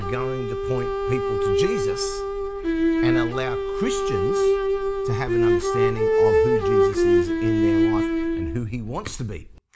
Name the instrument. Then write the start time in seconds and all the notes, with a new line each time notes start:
viola
0.00 G4
2.64 E4
3.31 G4
5.27 F4
5.62 G4
5.96 A4
6.60 G4
6.94 F4
7.26 E4